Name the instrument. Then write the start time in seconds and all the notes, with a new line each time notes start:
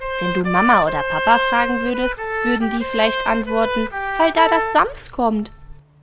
oboe
0.00 C5
0.44 D5
0.86 C5
1.93 B4
2.17 A4
2.60 G4
2.79 C5
3.46 B4
3.91 G4
4.35 A4